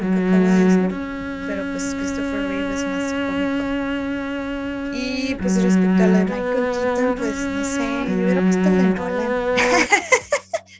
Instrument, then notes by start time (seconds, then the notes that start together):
cello
0.00 F#3
0.90 C#4
5.40 F#3
6.28 B3
7.17 C#4
8.07 F#3
8.97 B3